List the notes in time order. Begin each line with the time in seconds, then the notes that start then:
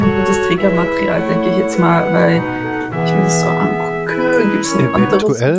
0.00 F#3 F#4 A4 C#5
0.57 G#3 E4 B4 E5
1.14 A3 C#5 F#5
1.73 B3 B4
2.34 B2 D#4
2.60 A4
2.91 E3 B3 G#4 E5
4.07 E4 B4
4.36 D#4
4.63 C#4 A#4 C#5
4.93 B3 D#4 B4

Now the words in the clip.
ein gutes Trägermaterial, denke ich jetzt mal, weil ich mir das so angucke, gibt es noch eventuell,